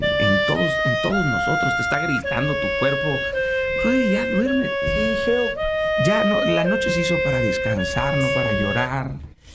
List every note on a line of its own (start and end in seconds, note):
0.01 0.56 D5
0.56 1.11 D#5
1.11 2.22 F5
2.23 3.33 C#5
3.33 4.44 C5
4.45 5.56 C#5
5.56 6.65 D#5
6.65 7.76 C5
7.77 8.88 C#5